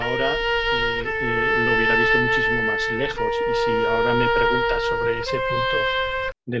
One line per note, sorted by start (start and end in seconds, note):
0.00 1.04 A#4
1.04 3.14 A4
3.16 5.26 A#4
5.26 6.32 C5